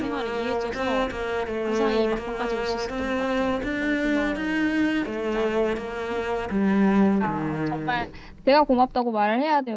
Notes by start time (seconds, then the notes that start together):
0.00 A#3
0.74 C4
1.10 A#3
1.46 A3
2.18 A#3
2.89 C4
3.63 D4
4.35 D#4
5.05 A3
5.77 A#3
6.50 G3
7.26 D#3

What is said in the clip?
생활을 이해해줘서 무사히 막방까지 올 수 있었던 것 같아요. 너무 고마워요. 진짜로. 아, 정말 제가 고맙다고 말을 해야 돼요.